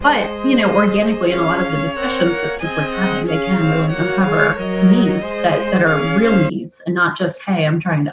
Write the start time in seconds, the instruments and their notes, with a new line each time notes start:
0.00 cello G#3, viola G#4, violin C5 D#5
1.28 cello C#4, violin C#5 F5
1.95 cello C4, viola A#4, violin F#5
2.29 cello A#3
2.58 cello C4, viola G#4, violin D#5 G#5
2.91 violin F#5
3.25 cello C#4, violin C#5 F5
3.60 cello C4
3.89 cello A#3, viola F#4, violin F#5
4.22 cello G#3, viola G#4, violin F5
4.54 cello F#3, viola A#4, violin D#5
5.21 cello G#3, viola G#4, violin C5
5.86 cello C#4, violin C#5 F5
6.21 violin C5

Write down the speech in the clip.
But, you know, organically in a lot of the discussions that support's having, they can really uncover needs that, that are real needs and not just, hey, I'm trying to